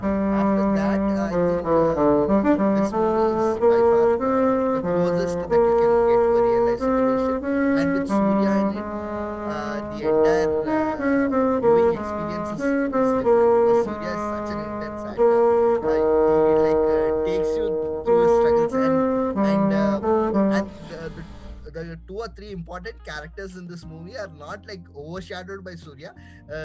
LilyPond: \new Staff \with { instrumentName = "bassoon" } { \time 4/4 \tempo 4 = 93 g2 f8 e8 d8 g16 d'16 | g8 a4 ais4 c'4 f8~ | f8 ais2 c'4 cis'8~ | cis'8 g4 gis2 dis8~ |
dis8 dis'8 cis'8 c'8 ais8 gis4 cis'8 | c'8 ais4 gis2 ais8~ | ais8 dis2.~ dis8 | ais4 c'4 g4 a8 g8 | }